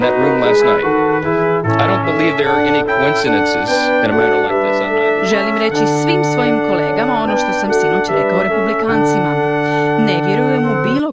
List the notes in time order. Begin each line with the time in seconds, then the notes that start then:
0.00 B3 D#4 F#4 B4
0.21 A#3
0.39 G#3 G#4
0.60 E4
0.82 D#3 F#4 A4
1.22 E3 E4 G#4
1.63 A2 C#4 E4 A4
2.03 A3 A4 E5
2.44 D4 F#5
2.86 C#4 E4 G5
3.25 D4 F#5
3.66 B3 B4 G5
4.09 A3 F#4 F#5
4.48 G3 B4 E5
4.87 A3 A4
5.32 C#4
5.70 D3 D4 F#5
6.42 D4
6.83 C#4
7.24 B3 B4 G5
7.63 A3 F#4 F#5
8.07 G3 B4 E5
8.45 A3 C#4 A4
8.87 D3 D4 F#5
10.62 C4
10.83 F#3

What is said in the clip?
that room last night. Želim reći svim svojim kolegama ono što sam sinoć rekao republikancima. Ne vjerujem u bilo